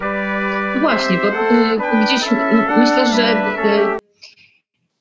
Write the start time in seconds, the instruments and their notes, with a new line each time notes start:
0.00 bassoon G3, trombone G4, trumpet B4 D5
0.88 bassoon C4, trumpet C5 E5
1.31 bassoon A3, trombone A4, trumpet F#5
1.77 bassoon B3, trombone D4, trumpet B4 G5
2.20 bassoon C#4, trombone E4, trumpet A4
2.26 trumpet E5
2.66 trombone D4, bassoon D4, trumpet F#5
3.10 bassoon G3, trumpet B4 E5
3.54 bassoon A3, trombone C#4, trumpet A4
3.76 trumpet G4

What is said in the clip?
No właśnie, bo y, gdzieś myślę, że y,